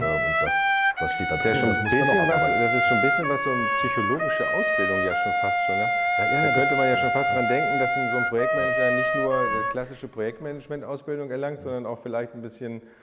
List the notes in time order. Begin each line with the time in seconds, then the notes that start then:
0.00 E5
0.46 G5
0.96 F#5
1.85 G#5
2.31 F5
3.23 C#5
4.18 D#5
5.10 F5
8.37 D#5
9.30 C#5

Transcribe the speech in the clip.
Äh, und das, das steht da drin. Ja das, muss bisschen was, das ist schon ein bisschen was so eine psychologische Ausbildung ja schon fast schon. Ne? Ja, ja, da könnte man ja schon fast dran denken, dass so ein Projektmanager nicht nur klassische Projektmanagement-Ausbildung erlangt, sondern auch vielleicht ein bisschen